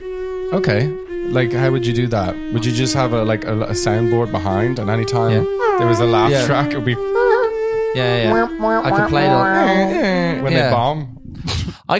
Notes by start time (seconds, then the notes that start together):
0.00 F#4
1.07 F4
2.12 D#4
3.69 F4
4.24 D#4
4.49 F4
4.79 G4
5.82 F4
6.34 D4
6.92 G4
7.45 A4
7.96 G4
8.20 F4
8.46 E4
10.09 C4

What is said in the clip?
Okay. Like, how would you do that? Would you just have a like a, a soundboard behind, and anytime Yeah. there was a laugh Yeah. track, it would be Yeah, yeah. I could play the when yeah. they bomb. I